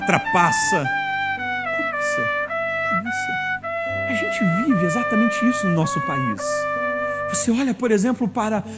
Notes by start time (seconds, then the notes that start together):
0.00 G5
0.24 A5
0.83 G5
1.38 F#5
1.65 E5
1.92 D5
2.48 E5
3.04 F#5
3.62 E5
4.69 D5
5.81 C#5
6.38 D5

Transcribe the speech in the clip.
trapaça. Cobiça, cobiça. A gente vive exatamente isso no nosso país. Você olha, por exemplo, para